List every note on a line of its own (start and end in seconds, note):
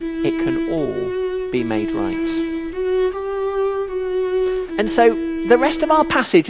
0.00 0.77 E4
0.77 1.55 F#4
1.56 2.73 E4
2.73 3.12 F#4
3.12 3.87 G4
3.87 4.65 F#4
4.69 6.24 E4